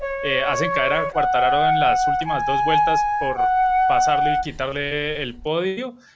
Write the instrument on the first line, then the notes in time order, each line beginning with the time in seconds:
flute
0.00 C#5
1.12 F#5
2.25 G#5
3.34 F#5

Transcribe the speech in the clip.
eh, hacen caer a Quartararo en las últimas dos vueltas por pasarle y quitarle el podio.